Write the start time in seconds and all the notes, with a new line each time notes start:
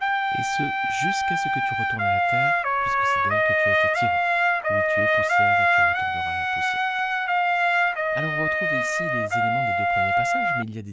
0.00 G5
1.98 F5
2.64 C#5
3.29 D#5
3.94 F5
4.63 D#5
5.29 F5
5.94 F#5
7.27 F5
7.95 D#5
9.30 F5